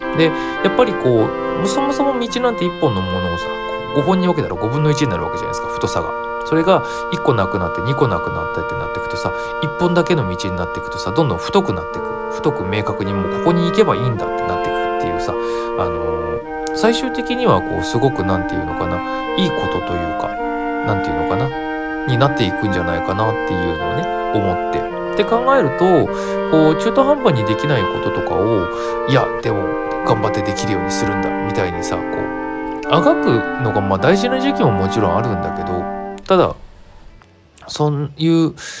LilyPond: <<
  \new Staff \with { instrumentName = "flute" } { \time 4/4 \tempo 4 = 53 c''1 | d''1~ | d''2.~ d''8 dis''8~ | dis''8 f''4 d''4 g''4.~ |
g''4. f''4. g''4~ | g''4 f''4 dis''4 d''4 | c''4 d''4 c''4 ais'4 | a'2 g'2 | }
  \new Staff \with { instrumentName = "oboe" } { \time 4/4 g'4 c'4 c''2 | ais'1~ | ais'1~ | ais'8 c''4 ais'2~ ais'8~ |
ais'8 c''4. ais'2 | c''2 ais'8 a'8 ais'4 | c''4 ais'8 a'8 g'2~ | g'4 fis'4 d'2 | }
  \new Staff \with { instrumentName = "clarinet" } { \time 4/4 e'8 f'8 g'4 f'2~ | f'1~ | f'2.~ f'8 g'8~ | g'8 f'2 dis'4.~ |
dis'2 d'4 dis'4~ | dis'4 f'2 g'4 | f'2 dis'4 d'4 | dis'4 d'8 c'8 ais2 | }
  \new Staff \with { instrumentName = "bassoon" } { \time 4/4 c8 d8 e4 f4 a4 | ais1~ | ais2~ ais8 a4 g8~ | g8 a4 ais4 dis4 dis'8 |
d'8 c'8 ais8 gis8 ais4 dis'8 d'8 | c'8 ais8 a4 f4 g4 | a4 ais4 dis8 f8 g4 | c4 d4 g2 | }
>>